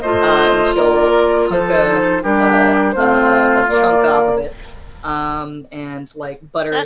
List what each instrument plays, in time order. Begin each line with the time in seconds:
0.00 bassoon A3, clarinet F4, oboe C5, flute D#5
0.75 bassoon A#3, oboe A#4, flute D5
1.49 bassoon F3, oboe A4, flute C5
1.84 clarinet D#4
2.22 bassoon G3, clarinet D4, oboe G4, flute A#4
2.91 bassoon A3, clarinet C4, oboe F4, flute C5
3.65 clarinet A#3, bassoon A#3, flute D5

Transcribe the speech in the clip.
uh, and she'll hunk a a, a, a a chunk off of it, um, and like butter it up.